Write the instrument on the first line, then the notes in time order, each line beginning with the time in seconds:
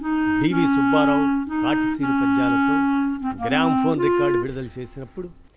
clarinet
0.00 D#4
0.48 C#4
1.46 D#4
1.99 C#4
3.20 C4
3.37 A#3
3.48 C4
3.95 F4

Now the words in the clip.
డివి సుబ్బారావు కాటిసీను పద్యాలతో గ్రామ్ ఫోన్ రికార్డు విడుదల చేసినప్పుడు